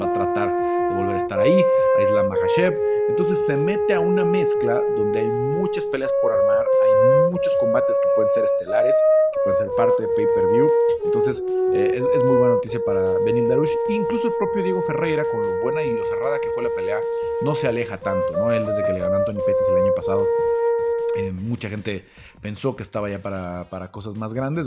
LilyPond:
\new Staff \with { instrumentName = "horn" } { \time 4/4 \tempo 4 = 90 f'2 c''4. ais'8 | gis'1~ | gis'4 cis''4 c''4 cis''4~ | cis''4 dis''4 cis''8 b'8 ais'4~ |
ais'8 gis'8 fis'4 b'4 ais'4~ | ais'1~ | ais'2. c''8 d''8 | dis''8 d''8 c''4 ais'2 | }